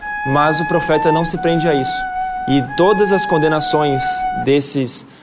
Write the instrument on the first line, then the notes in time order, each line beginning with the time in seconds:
flute
0.00 G#5
0.91 A5
1.20 G#5
1.34 F#5
2.67 G#5
3.55 F#5